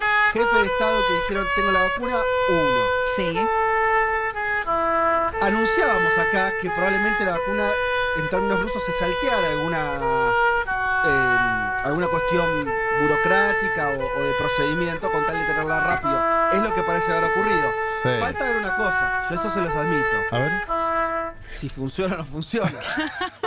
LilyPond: \new Staff \with { instrumentName = "oboe" } { \time 4/4 \tempo 4 = 90 gis'8 ais'8 b'4 cis''4 b'4~ | b'4 a'4. gis'8 e'4 | a'2 gis'4 b'4~ | b'8 ais'8 b'2 ais'4 |
fis'2 b'4 a'4~ | a'4 b'4. a'8 gis'8 fis'8 | e'4 a'2~ a'8 gis'8 | fis'4 e'8 a'4 gis'8 e'4 | }